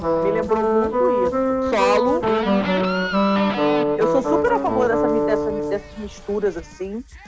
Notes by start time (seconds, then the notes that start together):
0.00 E3
0.48 A3
0.90 B3
1.30 C4
1.76 B3
2.21 A3
2.44 G3
2.65 F#3
3.11 G3
3.54 D3
3.99 E3
4.23 D3
4.44 C#3
4.66 A2
4.89 D3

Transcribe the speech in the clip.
me lembrou muito isso. Solo. Eu sou super a favor dessa, dessa, dessas misturas assim.